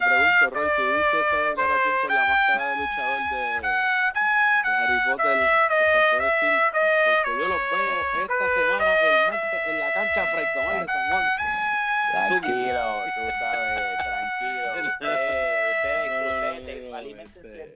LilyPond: \new Staff \with { instrumentName = "trumpet" } { \time 4/4 \tempo 4 = 116 f''4 d''2 c''4 | g''4 gis''2 fis''4 | gis''4 fis''4 e''4 dis''4 | e''4 dis''4 cis''2 |
b'4 dis''4 e''2~ | e''4 fis''4 gis''2 | fis''1~ | fis''4 e''2. | }